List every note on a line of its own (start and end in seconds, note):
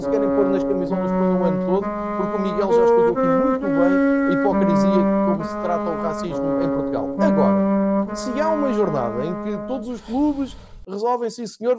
0.00 0.89 C#3
0.89 1.79 F#3
1.80 2.67 G#3
2.67 3.12 A#3
3.14 3.59 C4
3.60 4.49 C#4
4.51 5.37 G3
5.37 6.27 G#3
6.27 7.16 C#3
7.16 8.06 G3
8.06 9.85 G#3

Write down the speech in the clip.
Se querem pôr nas camisolas, ponham o ano todo, porque o Miguel já explicou aqui muito bem a hipocrisia como se trata o racismo em Portugal. Agora, se há uma jornada em que todos os clubes resolvem, sim senhor.